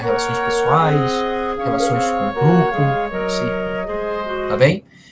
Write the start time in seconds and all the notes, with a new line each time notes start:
0.00 A#3 A#4 C#5 F#5
0.77 C4 G#4 D#5
1.56 C#4 C#5 F5
1.93 C4
2.34 A#3 F#4 F#5
2.70 G#3 G#4 F5
3.09 F#3 A#4 D#5
3.84 G#3 G#4 C5
4.25 F#4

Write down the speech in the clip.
Relações pessoais, relações com o grupo, com o círculo. Tá bem?